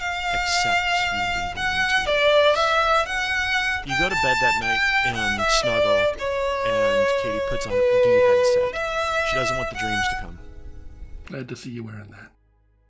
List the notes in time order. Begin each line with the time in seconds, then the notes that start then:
0.00 F5
1.56 F#5
2.06 D5
2.55 E5
3.06 F#5
3.88 G5
4.10 A5
4.61 G5
5.14 F#5
5.38 E5
5.62 D5
6.18 C#5
7.70 B4
8.72 E5
9.73 F#5